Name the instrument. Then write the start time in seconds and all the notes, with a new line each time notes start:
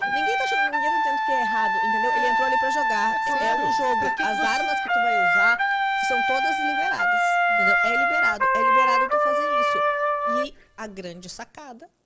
trumpet
0.00 G5
0.72 A5
4.17 G5
4.88 F5
5.58 G5
6.98 F5
8.39 C5
9.10 D5